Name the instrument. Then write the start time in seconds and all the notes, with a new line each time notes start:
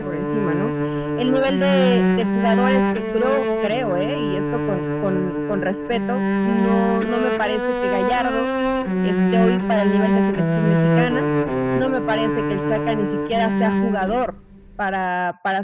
cello
0.00 D3
1.46 F#3
2.22 G3
2.97 A3
3.69 D3
5.90 G3
7.03 A3
7.40 B3
8.14 C4
8.86 F#3
9.60 G3
10.36 E3
11.09 D3
11.46 C3
11.82 D3
13.31 G3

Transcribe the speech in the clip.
por encima, ¿no? El nivel de, jugadores que creo, creo, ¿eh? Y esto con, con, con respeto, no, no me parece que Gallardo esté hoy para el nivel de selección mexicana. no me parece que el Chaca ni siquiera sea jugador para,